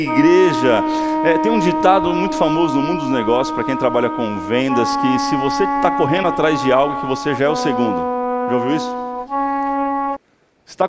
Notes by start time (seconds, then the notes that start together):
0.03 D#4
4.63 C#4
7.41 B3
9.25 C#4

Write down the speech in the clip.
igreja. É, tem um ditado muito famoso no mundo dos negócios, para quem trabalha com vendas, que se você está correndo atrás de algo, que você já é o segundo. Já ouviu isso? Está